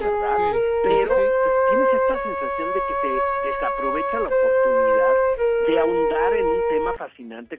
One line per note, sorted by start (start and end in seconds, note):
0.00 0.52 G#4
0.52 1.06 A#4
1.08 2.13 C5
2.13 4.28 C#5
4.29 5.36 C5
5.36 6.96 A#4